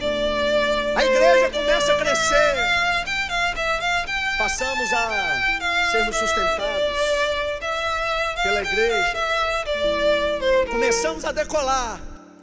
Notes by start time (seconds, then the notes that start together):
0.00 D5
0.98 C5
1.52 D5
2.03 E5
2.54 F5
3.06 G5
3.29 F5
3.56 E5
3.80 F5
4.06 G5
4.57 A5
5.09 G5
5.60 F5
6.12 E5
6.58 D5
7.61 E5
8.36 F5
8.64 G5
8.89 F5
9.14 E5
9.65 D5
10.40 C5
10.66 A#4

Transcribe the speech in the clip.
A igreja começa a crescer. Passamos a sermos sustentados pela igreja. Começamos a decolar.